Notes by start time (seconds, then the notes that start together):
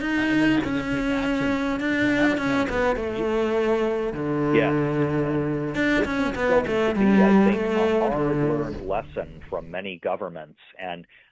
0.00 D#4
0.64 C#4
1.80 D4
2.37 C#4
2.69 B3
2.96 A3
4.13 D3
5.75 D4
6.04 C#4
6.35 B3
6.66 A3
6.95 G3
7.52 A3
8.13 D3